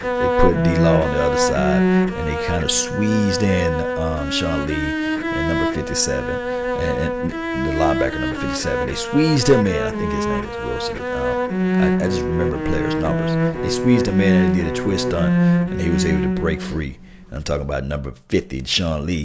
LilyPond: \new Staff \with { instrumentName = "cello" } { \time 4/4 \tempo 4 = 115 b4 e4 b4 fis4 | ais4 b2. | cis'4 dis'4 e'4 b4~ | b2 e'4. dis'8 |
cis'8 b8 ais4 b8 a8 gis4 | ais4 b4 fis4 b,4 | dis4 e4 b,4 fis4 | b,4 f4 fis2 | }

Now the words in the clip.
They put D Law on the other side, and they kind of squeezed in um, Sean Lee and number 57, and, and, the linebacker number 57. They squeezed him in. I think his name is Wilson. Um, I, I, just remember players' numbers. They squeezed him in, and they did a twist stunt, and he was able to break free. And I'm talking about number 50, Sean Lee.